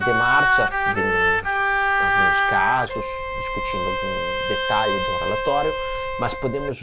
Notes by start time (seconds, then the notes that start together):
0.00 F#4
0.70 G4
0.94 A4
1.44 G4
2.89 C5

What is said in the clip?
de marcha, vendo uns alguns casos, discutindo algum detalhe do relatório, mas podemos